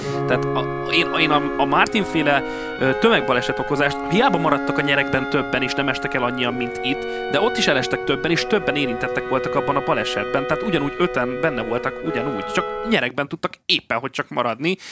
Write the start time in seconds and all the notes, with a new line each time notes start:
0.00 C#3 F4 G#4 C#5
0.95 C#4
1.86 C4 D#4 F#5
2.33 A#4
2.79 G#3 G#4 C5
3.70 C#4 C#5 F5
6.47 A#3 F#4 F#5
8.32 B3 B4 D#5
11.58 A#3
12.03 G#3 G#4 E5